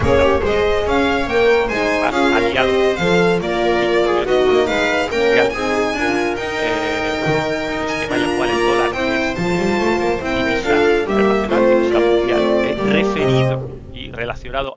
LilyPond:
<<
  \new Staff \with { instrumentName = "violin" } { \time 4/4 \tempo 4 = 141 cis''4 dis''4 f''4 g''4 | gis''4 f''4 dis''4 f''4 | d''2 dis''4 f''4 | g''4 gis''2 g''4~ |
g''2~ g''8 gis''8 ais''4~ | ais''4 g''4 a''2 | g''4 f''4 e''4 c''4 | d''2. dis''4 | }
  \new Staff \with { instrumentName = "viola" } { \time 4/4 gis'8 g'8 c''4 cis''2 | c''4 gis'8 ais'8 c''2 | ais'4. gis'8 fis'4 b'4 | ais'4 gis'4 ais'2~ |
ais'1 | d''4 c''2.~ | c''8 ais'8 a'4 g'4 f'4~ | f'2 g'2 | }
  \new Staff \with { instrumentName = "horn" } { \time 4/4 cis'4 gis'2 ais'4 | dis'4 f'4 g'4 a'4 | f'2 dis'2 | cis'4 dis'4 f'4 dis'4~ |
dis'2. f'4~ | f'4 e'4 f'2 | e'4 f'4 ais4 c'4 | ais4 c'4 ais4 c'4 | }
  \new Staff \with { instrumentName = "double bass" } { \time 4/4 ais4 gis4 cis'4 ais4 | gis4 cis'4 c'4 f4 | ais2 b8 ais8 gis4 | ais4 c'4 d'4 dis'4~ |
dis'4 dis4 dis'4 d'4 | ais4 c'4 f8 g8 a8 ais8 | c'4 d'4 g4 a4 | ais4 a4 g4 c4 | }
>>